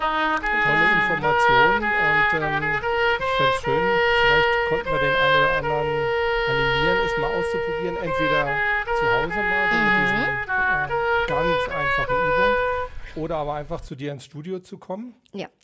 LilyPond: \new Staff \with { instrumentName = "oboe" } { \time 4/4 \tempo 4 = 149 dis'4 gis'2 ais'4~ | ais'8 gis'4. g'8 gis'8 ais'4 | c''4 ais'2. | c''2 ais'2~ |
ais'1 | c''4 gis'4 ais'4 gis'4~ | gis'2 fis'4 ais'4 | b'4 cis''4 b'2 | }